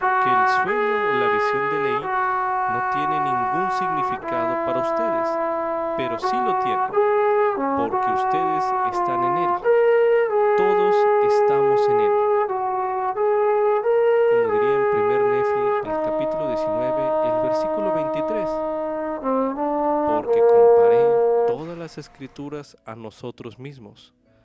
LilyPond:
\new Staff \with { instrumentName = "trombone" } { \time 4/4 \tempo 4 = 89 fis'4 gis'2 fis'4~ | fis'2~ fis'16 e'4.~ e'16~ | e'4~ e'16 fis'4 gis'4 cis'8 fis'16~ | fis'4~ fis'16 f'4 ais'4 gis'8.~ |
gis'2~ gis'8 fis'4 gis'8~ | gis'8 ais'4 gis'2 dis'8~ | dis'1~ | dis'8 c'8 d'4 ais2 | }